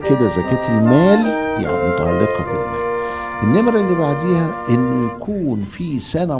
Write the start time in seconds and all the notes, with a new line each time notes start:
0.00 G3 G4 D5 A#5
0.42 C4 D#5
0.81 D4 F4 A5
1.03 F5
1.21 D#4 A#4 G5
1.63 A3 C4 C5 F5
2.05 F4 D#5
2.45 A#3 A#4 D5